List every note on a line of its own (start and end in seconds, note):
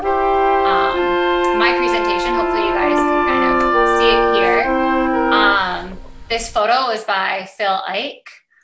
0.00 0.92 E4
0.00 0.92 G4
0.00 2.79 C5
0.00 0.92 G5
0.92 2.30 F4
0.92 4.62 F4
0.92 3.72 A5
2.32 2.78 E4
2.79 3.26 D4
2.79 4.62 D5
3.26 3.72 C4
3.72 4.64 A#3
3.72 5.57 G5
4.62 5.56 C4
4.62 5.56 E4
4.62 5.08 C5
5.12 5.58 A#4